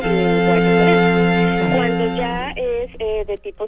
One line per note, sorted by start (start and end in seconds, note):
0.00 2.37 F3
0.00 2.37 C4
0.00 2.37 A4
0.00 2.35 F5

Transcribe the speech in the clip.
y de enjuagues orales. Claro. Cuando ya es eh, de tipo